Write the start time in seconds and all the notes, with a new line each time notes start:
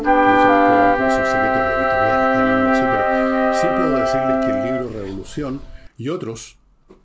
0.00 B3 D4 G4 G5
0.48 F5
0.96 C4 E5
2.91 D#5
3.89 E5